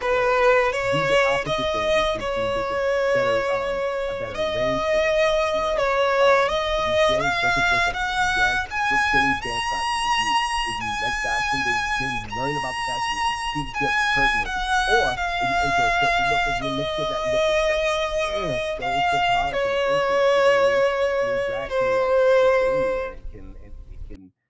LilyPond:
\new Staff \with { instrumentName = "violin" } { \time 4/4 \tempo 4 = 83 b'4 cis''4 dis''4 cis''4~ | cis''2 dis''2 | cis''4 dis''4 f''4 fis''4 | gis''4 ais''2 gis''4~ |
gis''4 ais''2 gis''4 | fis''4 f''2 dis''4~ | dis''2 f''4 cis''4~ | cis''2 c''2 | }